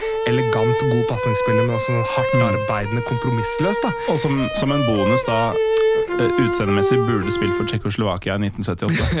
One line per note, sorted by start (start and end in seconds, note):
0.00 1.13 A4
1.14 1.68 B4
1.68 2.81 C5
2.83 4.36 A#4
4.36 4.65 D#5
4.67 4.95 D5
4.96 5.23 C5
5.23 5.51 A#4
5.52 6.08 A4
6.08 6.64 F4
6.64 7.21 G4
7.23 7.80 F4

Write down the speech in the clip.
elegant, god pasningsspiller, men også sånn hardt arbeidende, kompromissløs. da. Og som, som en bonus, da Utseendemessig burde spilt for Tsjekkoslovakia i 1978.